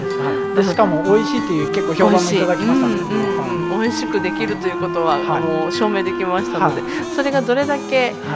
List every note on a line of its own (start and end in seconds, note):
0.00 0.75 G4
0.75 1.52 D4
1.55 1.93 G4
1.93 2.30 F4
2.30 2.67 D#4
2.67 3.05 F4
3.08 3.44 G4
3.44 3.82 F4
3.84 4.59 D#4
4.59 7.28 F4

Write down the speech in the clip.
です。はい。でしかも美味しいっていう結構評判もいただきましたので、美味しいうん美味しくできるということは、はい。もう証明できましたので、それがどれだけはい。